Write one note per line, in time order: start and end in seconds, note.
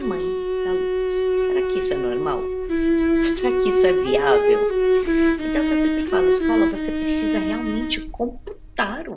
0.00 2.69 F#4
2.69 3.36 E4
3.37 4.04 F#4
4.04 4.69 G#4
4.69 5.03 F#4
5.06 5.38 E4
5.38 6.06 D#4
6.07 6.40 F#4
6.40 6.73 E4
6.73 8.08 D#4